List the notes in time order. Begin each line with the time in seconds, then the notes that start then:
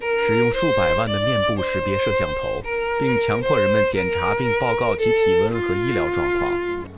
0.00 A#4
0.53 C5
1.06 D5
1.56 C5
2.64 A#4
3.41 C5
3.93 A#4
4.98 A4
5.53 F4